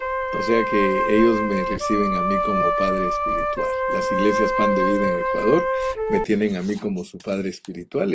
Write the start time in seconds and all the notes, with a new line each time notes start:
0.00 C5
1.79 D5
3.56 C5
5.95 A4